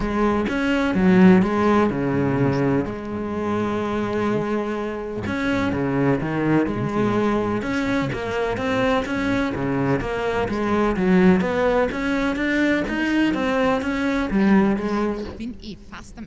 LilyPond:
\new Staff \with { instrumentName = "cello" } { \time 4/4 \tempo 4 = 126 gis4 cis'4 fis4 gis4 | cis2 gis2~ | gis2. cis'4 | cis4 dis4 gis2 |
cis'4 ais4 c'4 cis'4 | cis4 ais4 gis4 fis4 | b4 cis'4 d'4 dis'4 | c'4 cis'4 g4 gis4 | }